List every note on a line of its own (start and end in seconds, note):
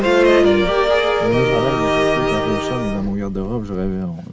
0.00 0.44 A3
0.00 0.66 F4
0.00 0.43 C5
0.00 0.24 F5
0.24 0.45 D#5
0.43 1.30 A#3
0.43 2.98 A#4
0.43 1.30 D5
0.66 0.87 G4
0.89 1.31 G#4
1.31 3.02 D#3
1.31 3.02 G4
1.31 3.01 D#5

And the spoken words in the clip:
Euh, dernier chandail que je me suis acheté, Patterson est dans mon garde-robe. Je, euh,